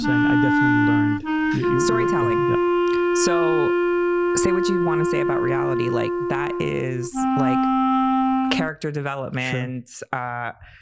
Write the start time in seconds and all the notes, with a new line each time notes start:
0.02 D4
1.22 D#4
1.58 F4
7.11 C4